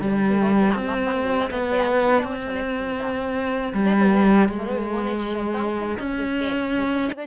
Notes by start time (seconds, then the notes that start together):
0.00 G3
0.75 C4
1.50 B3
2.23 C4
3.73 G3
4.48 G#3
5.99 C#4